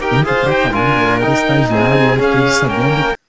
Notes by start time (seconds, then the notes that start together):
0.00 D#4 G4 A#4 G5
0.24 F4 G#4 C5 F5
0.45 D#4 G4 G5
0.69 D4 F4 A#4 G#5
1.19 D#4 G5
1.70 C4 G#4 G#5
2.17 C#4 F5
2.66 A#3 A#4 G5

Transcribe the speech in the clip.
tempo pra caramba, eu era estagiário e aí fiquei sabendo